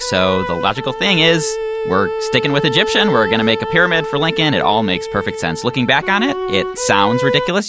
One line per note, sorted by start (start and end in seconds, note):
0.00 0.74 B4
0.74 5.99 A4
6.01 6.76 F#4
6.76 7.50 B4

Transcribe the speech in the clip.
So the logical thing is we're sticking with Egyptian. We're going to make a pyramid for Lincoln. It all makes perfect sense. Looking back on it, it sounds ridiculous.